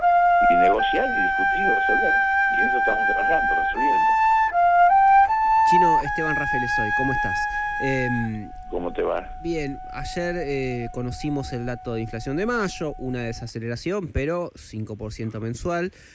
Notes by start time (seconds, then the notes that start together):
0.00 F5
0.76 G5
3.74 A5
4.51 F5
4.89 G5
5.27 A5
6.04 G#5
8.26 F#5